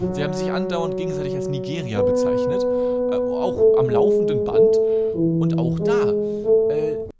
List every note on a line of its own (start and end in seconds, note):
0.00 1.93 F#3
1.94 3.56 B3
3.57 3.87 A3
3.87 4.51 G#3
4.52 5.14 A3
5.14 5.79 E3
5.79 6.43 G#3
6.44 7.08 A3